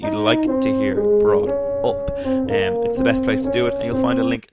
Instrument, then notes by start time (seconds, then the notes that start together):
tuba
0.02 D#4
0.47 C4
0.95 G#3
1.45 C#4
2.24 C4
2.49 A#3
2.96 C4
3.44 C#4
3.92 C4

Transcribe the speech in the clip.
you'd like to hear brought up. Um, it's the best place to do it, and you'll find a link